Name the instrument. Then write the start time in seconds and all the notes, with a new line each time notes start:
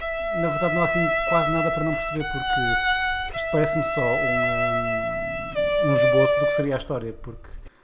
violin
0.00 E5
2.19 F#5
3.33 E5
5.55 D5